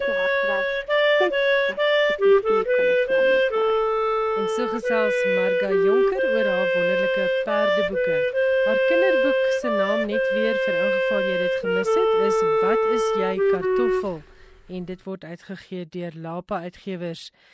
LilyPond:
\new Staff \with { instrumentName = "clarinet" } { \time 4/4 \tempo 4 = 137 cis''2 d''4 cis''4 | d''4 g'8 a'8 b'4 c''4 | a'2. b'4~ | b'4 g'4 c''2~ |
c''4 d''4 b'4 c''4~ | c''2 d''4 c''4~ | c''2~ c''8 ais'8 a'4~ | a'2~ a'8 g'8 fis'4 | }